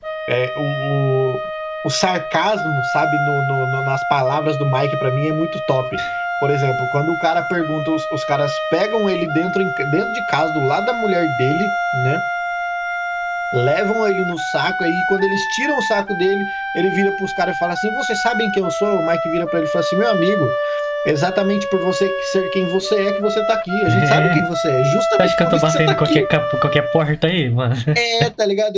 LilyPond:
\new Staff \with { instrumentName = "clarinet" } { \time 4/4 \tempo 4 = 71 dis''2. f''4~ | f''4 dis''2 f''4~ | f''4 dis''2 f''4~ | f''1~ |
f''4 fis''4 a''4 g''4~ | g''4 fis''4 e''4 d''4~ | d''4 cis''2 d''8 e''8 | f''4 e''2 d''4 | }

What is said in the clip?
é, o, o, o sarcasmo, sabe, no, no- no- nas palavras do Mike, pra mim, é muito top. Por exemplo, quando o cara pergunta, os, os caras pegam ele dentro, dentro de casa, do lado da mulher dele, né? Levam ele no saco, aí quando eles tiram o saco dele, ele vira pros caras e fala assim: Vocês sabem quem eu sou? O Mike vira pra ele e fala assim: Meu amigo, exatamente por você ser quem você é que você tá aqui. A gente É. sabe quem você é. Você Justamente acha que eu tô você batendo tá qualquer, qualquer porta aí, mano? É, tá ligado?